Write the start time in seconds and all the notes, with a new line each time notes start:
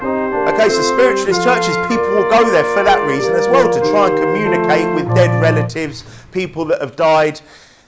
0.00 C4 D#4 G4 C5
0.30 A#3 D4
0.64 A3 C4 F4
0.95 G3 G4
1.26 F3 F4 A4 F5
1.89 A#3 A#4 D5
2.83 G#3
3.18 G3 A#3
3.46 F3 F4
3.80 D#3 G4 C5
4.41 F3 A3 F4
5.06 A#2 F3 D5